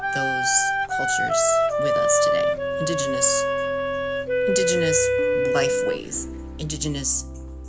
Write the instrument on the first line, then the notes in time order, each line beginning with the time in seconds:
clarinet
0.00 G5
0.88 F#5
1.29 E5
1.70 D5
2.56 C#5
4.27 B4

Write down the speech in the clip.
those cultures with us today. Indigenous, indigenous life ways, indigenous